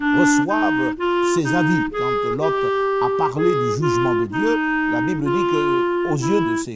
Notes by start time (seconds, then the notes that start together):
0.00 D4
0.46 D#4
0.97 F4
1.42 D#4
1.90 G#4
2.39 G4
3.34 G#4
3.79 F4
4.30 D#4
5.22 F4
6.18 E4